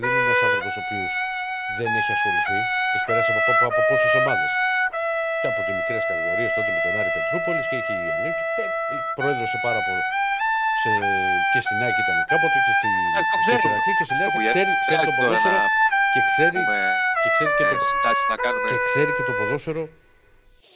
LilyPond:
\new Staff \with { instrumentName = "trumpet" } { \time 4/4 \tempo 4 = 98 b'4 fis''2 gis''4 | fis''4 e''4 dis''4 fis''4 | e''1~ | e''2. fis''4~ |
fis''8 g''8 a''4 g''4 fis''4 | g''4 a''2 g''4~ | g''4 a''4 g''4 fis''4 | e''8 d''8 cis''4 b'2 | }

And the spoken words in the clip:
δεν είναι ένας άνθρωπος ο οποίος δεν έχει ασχοληθεί, έχει περάσει από, από, από πόσες ομάδες. Και από τις μικρές κατηγορίες τότε με τον Άρη Πετρούπολης και έχει ανέβει. Προέδρωσε πάρα πολύ. Σε, και στην ΑΕΚ ήταν κάποτε και στη, ε, και στην Ακλή και στη Λιάση. Ξέρει, ξέρει το ποδόσφαιρο και ξέρει, και ξέρει και, ε, το, να κάνουμε. και ξέρει και το ποδόσφαιρο